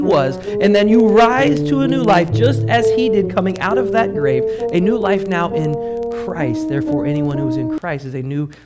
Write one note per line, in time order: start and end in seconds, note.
0.01 0.45 F#3
0.45 0.88 G#3
0.88 1.34 A3
1.37 1.81 D3
1.81 2.27 E3
2.29 2.75 A2
2.79 3.21 A3
3.21 3.66 F#3
3.69 4.13 G3
4.13 4.58 A3
4.58 4.80 A#3
4.80 5.03 A3
5.03 5.49 G3
5.50 6.39 A#3
6.39 6.85 D#4
6.86 7.32 D4
7.34 7.78 D#4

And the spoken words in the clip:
was, and then you rise to a new life just as he did coming out of that grave, a new life now in Christ. Therefore, anyone who is in Christ is a new